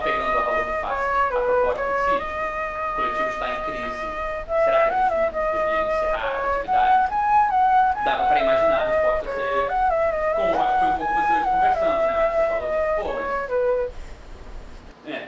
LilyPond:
\new Staff \with { instrumentName = "flute" } { \time 4/4 \tempo 4 = 138 dis''2 cis''4 b'4 | cis''4 dis''2.~ | dis''2~ dis''16 e''4 fis''8 e''16~ | e''16 dis''2 cis''4 fis''8.~ |
fis''16 gis''4 fis''4 gis''8 fis''8 e''8.~ | e''16 dis''4 cis''4 fis''8 e''8 dis''8 e''16~ | e''16 fis''4 gis''4 fis''8. e''4~ | e''4 dis''4 cis''4 b'4 | }